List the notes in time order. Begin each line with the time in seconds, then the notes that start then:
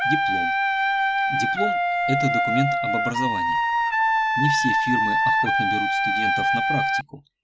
0.00 G5
1.56 F5
3.13 A#5
3.91 A5
5.45 G5